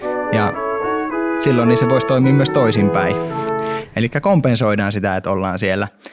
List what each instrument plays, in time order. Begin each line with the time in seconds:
0.00 tuba B3, trombone D4, horn F#4, trumpet D5
0.25 horn G#4
0.53 tuba C#4, trombone E4, horn A4, trumpet C#5
0.82 tuba D#4, trombone F#4
1.09 tuba E4, horn E4, trombone G#4, trumpet B4
1.61 tuba A3, trombone A4, trumpet C#5
2.19 tuba D#3, trombone F#3, horn F#4, trumpet B4
2.47 trumpet A4
2.72 tuba E3, trombone B3, horn E4, trumpet G#4
3.29 tuba C#3, trombone A3, trumpet A4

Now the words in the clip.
Ja silloin niin se voisi toimia myös toisinpäin. Eli kompensoidaan sitä, että ollaan siellä